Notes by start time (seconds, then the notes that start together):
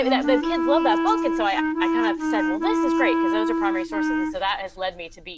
0.00 C4
0.21 D4
0.41 E4
1.51 D#4
1.73 E4
2.16 D#4
2.57 E4
3.88 D#4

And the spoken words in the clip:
of that the kids love that book and so i, I kind of said well this is great because those are primary sources and so that has led me to be